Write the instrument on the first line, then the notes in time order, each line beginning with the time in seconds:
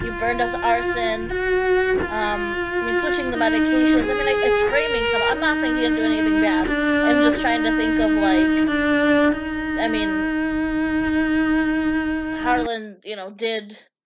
cello
0.00 F4
1.30 F#4
2.01 F4
3.34 D#4
4.02 G#4
4.69 A#4
5.32 D#4
6.67 D4
7.35 D#4
8.67 D4
9.32 D#4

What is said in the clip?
He burned up arson. Um, so I mean, switching the medications. I mean, it's framing some. I'm not saying he didn't do anything bad. I'm just trying to think of like, I mean, Harlan, you know, did